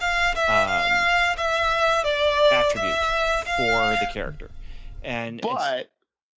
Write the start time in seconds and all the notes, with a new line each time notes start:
0.00 F5
0.35 E5
0.67 F5
1.37 E5
2.03 D5
2.76 E5
3.45 F5